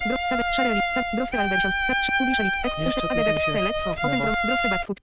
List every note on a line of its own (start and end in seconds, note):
0.00 1.31 F5
1.31 2.63 G5
2.63 3.95 D#5
3.96 4.84 F5